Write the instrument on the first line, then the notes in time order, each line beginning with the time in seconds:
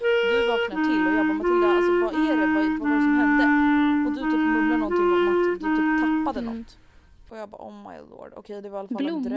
clarinet
0.00 A#4
0.72 D#4
1.40 F4
2.09 D#4
2.80 D4
4.18 D#4
4.87 F4
5.60 D#4